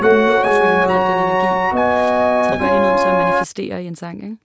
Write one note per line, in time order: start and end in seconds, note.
0.00 0.43 A3
0.00 2.58 F#4
0.00 1.71 C#5
0.00 0.43 F#5
0.43 0.86 G#3
0.43 0.86 G#5
0.87 1.71 F#3
0.87 1.74 A#5
1.71 2.57 B3
1.71 2.58 D#5
1.71 3.44 G#5
2.59 3.44 C#4
2.59 3.44 F4
2.59 3.44 C#5